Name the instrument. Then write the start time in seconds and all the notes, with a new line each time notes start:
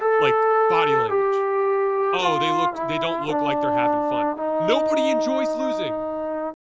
trombone
0.00 A4
1.09 G4
2.21 F4
2.73 E4
3.29 D4
4.36 D#4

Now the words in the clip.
like body language. Oh, they look they don't look like they're having fun. Nobody enjoys losing.